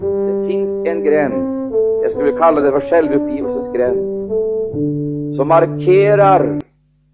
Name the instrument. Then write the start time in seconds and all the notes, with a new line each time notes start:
tuba
0.00 G3
1.28 C4
1.70 A3
2.14 B3
2.58 C#4
3.02 D4
3.41 B3
3.86 G3
4.28 A3
4.73 D3
6.21 D4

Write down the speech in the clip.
det finns en gräns, jag skulle kalla det för självuppgivelsens gräns, som markerar